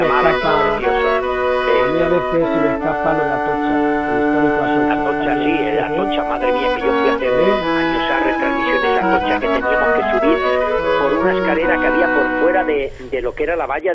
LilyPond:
<<
  \new Staff \with { instrumentName = "flute" } { \time 4/4 \tempo 4 = 150 dis''4 e''4 fis''8 e''8 dis''4~ | dis''2 e''4 fis''4~ | fis''1~ | fis''1~ |
fis''2 dis''4 gis''4~ | gis''2 fis''4. e''8 | dis''4 e''4 dis''4 cis''4~ | cis''4 b'2. | }
  \new Staff \with { instrumentName = "oboe" } { \time 4/4 b'2 cis''4 b'4~ | b'2 a'2~ | a'1~ | a'1 |
b'4 cis''4 b'2~ | b'4 cis''4. ais'8 b'8 cis''8 | fis'4 gis'8 cis''4 b'4. | ais'4 fis'2. | }
  \new Staff \with { instrumentName = "clarinet" } { \time 4/4 fis'4 gis'4 fis'2~ | fis'2 e'4 d'4~ | d'1~ | d'1~ |
d'4 cis'4 fis'4 e'4~ | e'2 fis'8 e'8 dis'8 cis'8 | b4. fis'4 gis'16 a'16 gis'4 | fis'8 e'8 dis'2. | }
  \new Staff \with { instrumentName = "bassoon" } { \time 4/4 b4 gis4 ais4 b4~ | b2 cis'4 d'4~ | d'4 d2.~ | d2. d'4 |
b4 ais4 b4 e4 | e'8 dis'8 cis'8 b8 ais8 fis8 gis8 ais8 | b8 ais8 gis8 ais8 b4 e4 | fis4 b,2. | }
>>